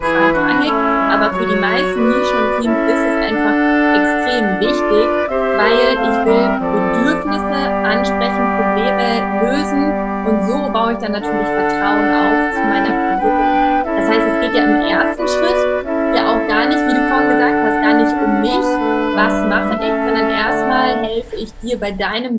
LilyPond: <<
  \new Staff \with { instrumentName = "flute" } { \time 4/4 \tempo 4 = 91 b'4 cis''2 d''4 | e''4 fis''2 d''4 | e''4 f''8 e''8 d''2~ | d''1~ |
d''4 fis''2 g''8 fis''8 | g''4 e''4 fis''8 e''8 d''4 | e''4 fis''2.~ | fis''4 e''2 fis''4 | }
  \new Staff \with { instrumentName = "oboe" } { \time 4/4 gis'8 fis'8 e'4 cis''4 b'4 | a'2.~ a'8 b'8 | c''4. ais'8 a'4 g'4~ | g'1~ |
g'4 a'2. | b'4 a'2 b'4 | a'1 | b'2 a'2 | }
  \new Staff \with { instrumentName = "clarinet" } { \time 4/4 e'8 d'8 cis'4 fis'2 | e'4 d'2 f'4 | g'4 c'2 b4~ | b1~ |
b4 d'2 e'4 | d'4 e'4 d'8 e'8 fis'4 | e'4 d'2.~ | d'2 cis'4 a4 | }
  \new Staff \with { instrumentName = "bassoon" } { \time 4/4 e4 a8 gis8 fis4 b4 | cis'4 d'2. | c'8 ais8 a8 g8 f4 g4~ | g1~ |
g4 d4 d'4 cis'4 | b4 cis'4 d'4 b4 | cis'4 d'4 d4 d'8 cis'8 | b8 a8 g4 a4 d4 | }
>>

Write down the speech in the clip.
zweitrangig. Aber für die meisten Nischen und Themen ist es einfach extrem wichtig, weil ich will Bedürfnisse ansprechen, Probleme lösen und so baue ich dann natürlich Vertrauen auf zu meiner Person. Das heißt, es geht ja im ersten Schritt ja auch gar nicht, wie du vorhin gesagt hast, gar nicht um mich, was mache mhm. ich, sondern erstmal helfe ich dir bei deinem